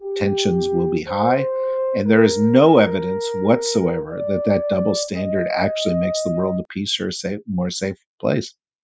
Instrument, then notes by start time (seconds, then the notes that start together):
horn
0.00 G4
1.05 C5
2.04 A#4
4.10 D5
5.13 D#5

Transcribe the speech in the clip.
tensions will be high. And there is no evidence whatsoever that that double standard actually makes the world a peace or a safe, more safe place.